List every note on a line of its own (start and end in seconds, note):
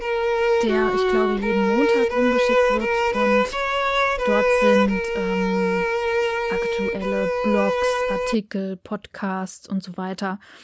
0.00 0.68 A#4
0.68 1.38 F#4
1.41 2.09 A#4
2.09 2.79 B4
2.80 3.13 A#4
3.13 3.48 B4
3.52 4.18 C#5
4.18 4.87 B4
4.88 6.97 A#4
7.01 8.34 B4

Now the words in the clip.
der, ich glaube, jeden Montag rumgeschickt wird und dort sind ähm, aktuelle Blogs, Artikel, Podcasts und so weiter